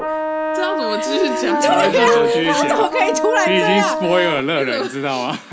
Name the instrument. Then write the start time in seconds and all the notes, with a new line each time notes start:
trombone
0.00 D#4
1.47 D4
1.94 A#3
2.44 D4
2.91 D#4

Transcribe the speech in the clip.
这样怎么继续讲？怎么继续讲？怎么可以突然这样？你已经 spoil 了人，你知道吗？